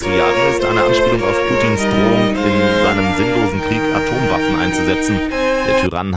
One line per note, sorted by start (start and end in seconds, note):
0.01 0.57 A#3
0.01 1.75 F4
0.01 0.58 A#4
0.01 0.59 C#5
0.57 1.15 A3
0.57 1.16 C5
0.57 1.18 C5
1.15 1.44 A#3
1.15 2.33 A#4
1.15 1.77 C#5
1.48 1.75 G#3
1.75 2.34 G3
1.75 2.93 D#4
1.75 2.35 D#5
2.34 2.96 G#3
2.34 2.93 C5
2.34 3.53 F5
2.93 3.53 A#3
2.93 3.51 D4
2.93 5.28 A#4
3.53 4.71 D#3
3.53 5.87 D#4
3.53 5.30 G5
4.73 5.31 D#4
5.30 5.87 C4
5.30 5.87 C5
5.30 5.87 G#5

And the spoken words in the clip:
zu jagen, ist eine Anspielung auf Putins Drohung, in seinem sinnlosen Krieg Atomwaffen einzusetzen. Der Tyrann